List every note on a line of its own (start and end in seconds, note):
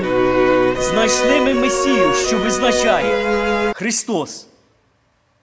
0.00 0.75 B2
0.00 0.74 D#4
0.00 0.74 F#4
0.00 0.75 B4
0.74 1.51 B3
0.74 2.96 F#4
0.74 1.48 B4
0.74 1.49 D#5
1.51 2.25 A#3
1.51 2.23 C#5
1.51 2.24 C#5
2.23 2.99 B3
2.23 3.72 B4
2.23 2.97 D#5
2.99 3.73 G#3
2.99 3.73 G#4
2.99 3.73 F5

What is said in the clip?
знайшли ми Месію, що визначає Христос.